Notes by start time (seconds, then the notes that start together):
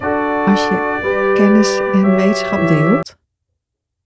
0.00 D4 F#4 A4 D5
1.02 G3 G4 B4
2.02 F#3 C#5 E5
2.56 E3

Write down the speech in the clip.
als je kennis en wetenschap deelt,